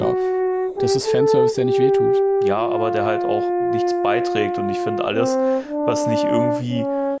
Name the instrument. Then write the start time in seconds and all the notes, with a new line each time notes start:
horn
0.00 F#4
0.76 G4
1.04 A4
1.54 G4
2.56 F4
5.11 C4
5.63 D4
6.68 C#4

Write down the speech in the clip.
Ja, das ist Fanservice, der nicht wehtut. Ja, aber der halt auch nichts beiträgt. Und ich finde alles, was nicht irgendwie